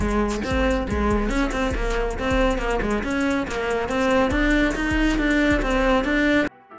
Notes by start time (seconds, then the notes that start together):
0.00 G#3
0.44 C4
0.88 G#3
1.29 C#4
1.51 C4
1.75 A#3
2.18 C4
2.58 A#3
2.81 G#3
3.03 C#4
3.47 A#3
3.88 C4
4.30 D4
4.75 D#4
5.18 D4
5.61 C4
6.04 D4